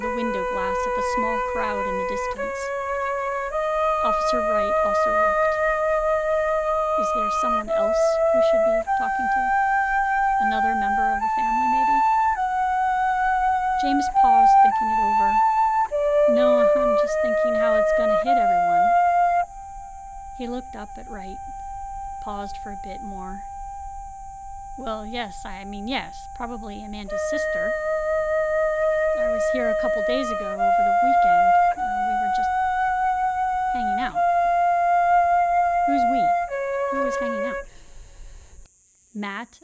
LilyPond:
\new Staff \with { instrumentName = "flute" } { \time 4/4 \tempo 4 = 51 b'2 cis''4 dis''4~ | dis''2~ dis''8 e''4 g''8~ | g''4. a''4 fis''4. | g''8 a''4 d''4 dis''4 f''8~ |
f''8 g''2.~ g''8~ | g''2. dis''4~ | dis''2 f''4 fis''4~ | fis''4 f''2 cis''4 | }